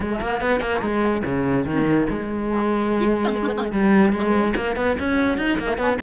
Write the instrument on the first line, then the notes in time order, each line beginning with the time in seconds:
cello
0.00 G#3
0.21 A#3
0.40 B3
0.60 A#3
0.81 G#3
1.24 C#3
1.65 D#3
2.09 G#3
3.72 G3
4.12 G#3
4.56 A#3
4.75 B3
4.99 C#4
5.37 D#4
5.58 A#3
5.77 B3